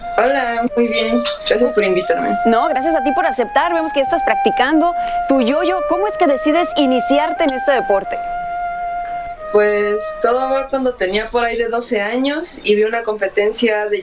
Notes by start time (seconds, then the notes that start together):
0.00 F5
0.68 D5
1.36 D#5
2.02 F5
2.68 G5
3.36 G#5
4.00 G5
4.72 F5
5.38 D5
6.03 D#5
6.69 F5
7.35 G5
8.03 F5
9.36 D#5